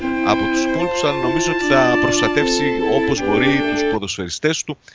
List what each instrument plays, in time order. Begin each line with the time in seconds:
0.00 tuba C4, viola E4, violin C5, oboe G5
0.78 tuba F4, viola F4, oboe A5
1.20 tuba E4
1.60 tuba D4, violin D5
2.39 tuba C4, violin A4
2.81 viola E4
3.15 tuba B3, viola D4, violin G4, oboe G5
3.58 tuba A3, violin A4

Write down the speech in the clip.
από τους υπόλοιπους, αλλά νομίζω ότι θα προστατεύσει όπως μπορεί τους ποδοσφαιριστές του